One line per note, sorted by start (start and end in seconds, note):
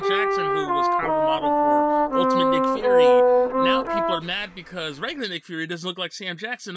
0.00 0.67 G4
0.67 1.02 F4
1.06 1.40 D#4
1.40 2.09 D4
2.09 2.79 C4
2.79 3.49 B3
3.49 3.84 C4
3.85 4.20 E4